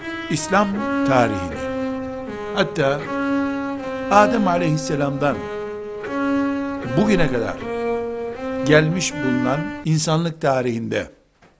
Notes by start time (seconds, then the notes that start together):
0.00 E4
0.37 D#4
0.76 C#4
1.54 C4
2.27 G#3
3.05 C#4
3.78 C4
5.30 G#3
6.06 C#4
6.84 C4
7.61 A#3
8.34 C4
9.10 D4